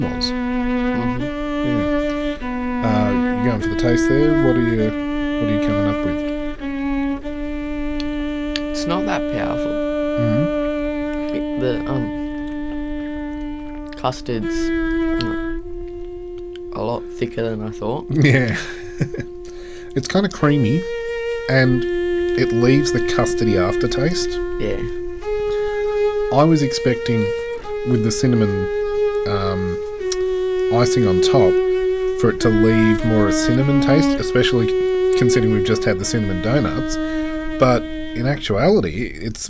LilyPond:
\new Staff \with { instrumentName = "viola" } { \time 4/4 \tempo 4 = 50 b4 d'4 b4 e'4 | d'4. cis'8 d'2~ | d'1 | e'4 f'2.~ |
f'4 ais'4 f'2~ | f'4 gis'4 ais'4 gis'4~ | gis'4 fis'2 e'8 dis'8 | cis'8 fis'4. dis'2 | }